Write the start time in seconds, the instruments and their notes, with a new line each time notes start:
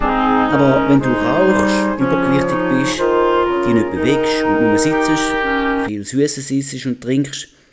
0.00 bassoon G#2, clarinet C4, oboe D#4, flute G#4
0.50 clarinet C#4, flute A#4
0.99 bassoon G#3, clarinet D#4, oboe G#4, flute C5
1.45 bassoon G3
1.97 bassoon F3, clarinet C#4, flute C#5
2.47 clarinet D#4
2.96 bassoon D#3, clarinet F4, flute C5
3.44 bassoon C#3, flute A#4
3.92 bassoon D#3, clarinet D#4
4.89 oboe G4
5.42 clarinet C#4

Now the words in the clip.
Aber wenn du rauchst, übergewichtig bist, dich nicht bewegst und nur sitzt, viel Süßes isst und trinkst